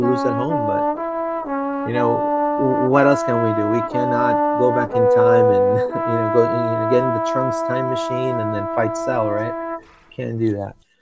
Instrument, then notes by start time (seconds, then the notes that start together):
trombone
0.00 C#4
0.47 D4
0.95 E4
1.45 C#4
1.92 D4
2.93 E4
3.91 D4
4.91 B3
5.88 E4